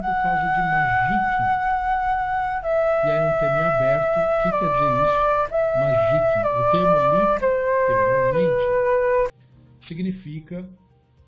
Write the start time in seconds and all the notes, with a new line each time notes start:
0.00 F#5
2.62 E5
4.51 D5
5.50 E5
6.43 D5
7.41 C5
8.32 B4